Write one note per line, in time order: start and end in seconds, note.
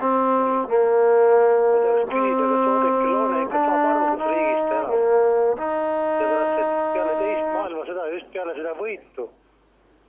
0.00 0.67 C4
0.67 2.07 A#3
2.10 3.49 C4
3.51 4.18 D4
4.18 4.87 D#4
4.87 5.57 A#3
5.57 7.66 D#4